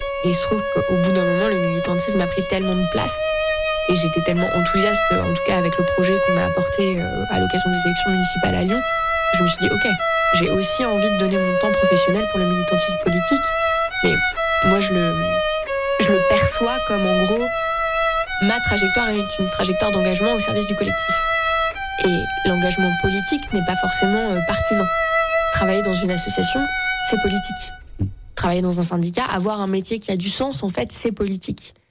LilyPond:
\new Staff \with { instrumentName = "violin" } { \time 4/4 \tempo 4 = 69 cis''2. dis''4~ | dis''4 e''4 cis''2 | fis''2 e''4 fis''8 e''8 | dis''4 cis''4 dis''4 e''4 |
fis''8 e''8 dis''4 cis''4 dis''4 | e''4 fis''4 dis''2 | e''4 g''2 fis''4 | e''2 fis''2 | }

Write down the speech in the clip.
Et il se trouve qu'au bout d'un moment, le militantisme a pris tellement de place et j'étais tellement enthousiaste, en tout cas avec le projet qu'on a apporté euh, à l'occasion des élections municipales à Lyon, que je me suis dit, OK, j'ai aussi envie de donner mon temps professionnel pour le militantisme politique. Mais moi, je le, je le perçois comme en gros, ma trajectoire est une trajectoire d'engagement au service du collectif. Et l'engagement politique n'est pas forcément euh, partisan. Travailler dans une association, c'est politique. Travailler dans un syndicat, avoir un métier qui a du sens, en fait, c'est politique.